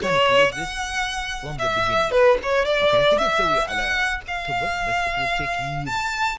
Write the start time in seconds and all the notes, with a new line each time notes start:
0.02 C#5
0.51 F#5
1.58 E5
2.11 B4
2.42 C#5
2.65 D5
3.18 E5
3.67 F#5
4.27 F5
5.86 A5